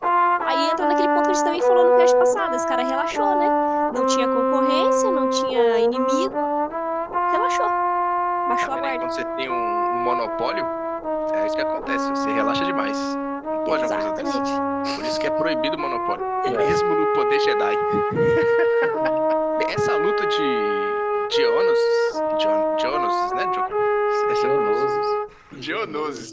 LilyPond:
\new Staff \with { instrumentName = "trombone" } { \time 4/4 \tempo 4 = 76 f'8 e'8 d'4 b4 e'4 | d'4 c'2 ais8 c'8 | d'8 e'8 f'2 e'4 | f'4 e'4 dis'4 cis'4~ |
cis'4 dis'4 cis'4 dis'4 | f'8 fis'8 gis'2 ais'4 | dis'4 gis'2 ais'4 | dis'4 f'8 fis'8 gis'2 | }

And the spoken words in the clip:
aí entra naquele ponto que a gente também falou no cast passado, esse cara relaxou, né, não tinha concorrência, não tinha inimigo, relaxou, baixou Tá a guarda. quando você tem um, um monopólio, é isso que acontece. Você relaxa demais. Não pode uma coisa dessa. Exatamente. Por isso que é proibido o monopólio. É. Mesmo no poder Jedi. Essa luta de Geonosis. Geon- Geonosis, né, Joaquim? Essa é. Geonosis. Geonosis.